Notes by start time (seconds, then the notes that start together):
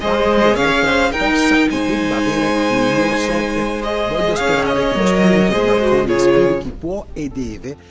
0.00 G#3 G#4 C5 D#5
0.55 C#4 C#5 F5
0.85 C5
1.11 D#4 A#4 G5
1.69 G#3 C5 G#5
3.82 G#4 D#5
4.36 C#4 C#5 F5
4.65 D#5
4.95 F#3 A#4
5.51 G#3 G#4 C5
5.80 F#4
6.06 C#3 F4 G#4 C#5